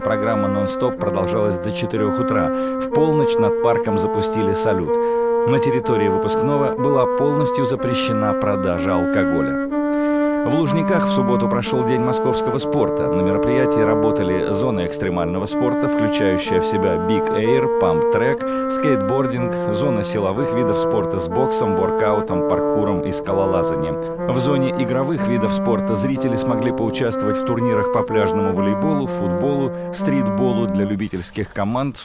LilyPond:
\new Staff \with { instrumentName = "bassoon" } { \time 4/4 \tempo 4 = 62 c'4 f4 c'4 ais4 | a4 ais4 a4 b4 | c'4 cis'4 d'4 g4 | a4 d2. |
d'4 a4 ais4 c'4 | f4 e4 a4 d4 | e4 f4 g4 c4 | c'8 b8 a8 g8 f4 g4 | }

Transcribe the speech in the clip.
программа «Нон-стоп» продолжалась до 4 утра. В полночь над парком запустили салют. На территории выпускного была полностью запрещена продажа алкоголя. В Лужниках в субботу прошел День московского спорта. На мероприятии работали зоны экстремального спорта, включающая в себя Big Air, Pump Track, скейтбординг, зона силовых видов спорта с боксом, воркаутом, паркуром и скалолазанием. В зоне игровых видов спорта зрители смогли поучаствовать в турнирах по пляжному волейболу, футболу, стритболу для любительских команд с